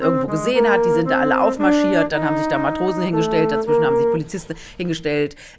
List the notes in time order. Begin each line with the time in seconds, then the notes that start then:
0.00 C4
0.27 G#3
0.53 A#3
1.04 C4
1.57 D4
2.11 D#4
3.11 A3
3.66 A#3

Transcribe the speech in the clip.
irgendwo gesehen hat, die sind da alle aufmarschiert, dann haben sich da Matrosen hingestellt, dazwischen haben sich Polizisten hingestellt.